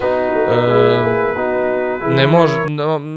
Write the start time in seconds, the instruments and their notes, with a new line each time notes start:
0.00 tuba B3, trombone D#4, horn F#4, trumpet B4
0.35 tuba A#3
0.66 tuba G#3, trombone E4, horn G#4
1.02 tuba A#3
1.35 tuba B3, trombone D#4, horn F#4
2.00 tuba E3, trombone E4, horn G#4
2.35 horn A#4, trumpet C#5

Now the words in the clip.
e, ne može, no,